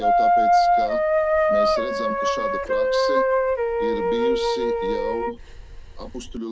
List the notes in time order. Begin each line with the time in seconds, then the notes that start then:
0.00 F5
0.88 D#5
1.76 C#5
2.68 C5
3.56 A#4